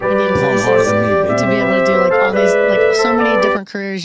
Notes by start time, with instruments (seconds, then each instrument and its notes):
0.00 tuba G3, trombone G4, horn B4, trumpet D5
0.64 tuba A3, horn C5
0.83 tuba B3, horn D5
1.06 tuba G3
1.27 tuba C4, trumpet E5
1.46 horn C5
1.59 horn B4
1.69 horn C5
1.91 tuba B3
2.09 tuba A3, trombone A4, trumpet F5
2.31 tuba G#3, trombone B4, horn D5, trumpet E5
2.74 tuba A3
2.97 trombone A4, horn C5
3.17 tuba B3, horn B4, trumpet D5
3.39 trombone G4